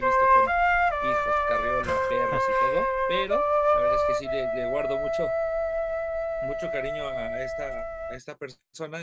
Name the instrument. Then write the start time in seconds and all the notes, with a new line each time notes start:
flute
0.01 C5
0.46 F5
0.90 D5
1.85 C5
3.28 D5
4.20 E5